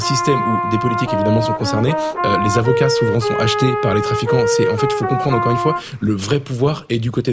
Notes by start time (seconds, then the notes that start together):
0.00 F4
1.06 D#4
1.60 C#4
1.88 D#4
2.15 F4
2.63 A#4
3.21 G#4
4.25 A#4
4.77 G#4
5.02 F#4
5.30 F4